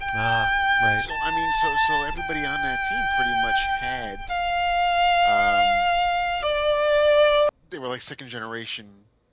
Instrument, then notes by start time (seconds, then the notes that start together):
violin
0.00 G5
1.09 A5
2.16 G5
4.29 F5
6.42 D5